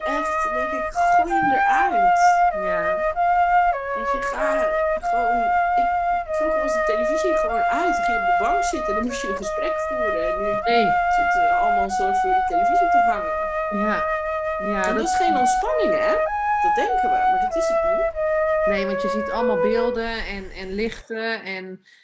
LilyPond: \new Staff \with { instrumentName = "flute" } { \time 4/4 \tempo 4 = 96 dis''4. f''8 g''4 f''4 | dis''4 f''4 cis''4 dis''4 | f''2 dis''2 | f''2 dis''8 cis''8 dis''4~ |
dis''4 f''2 fis''4 | f''4 dis''2. | fis''4 dis''4 gis''4 fis''4 | e''4 dis''4 cis''4 b'4 | }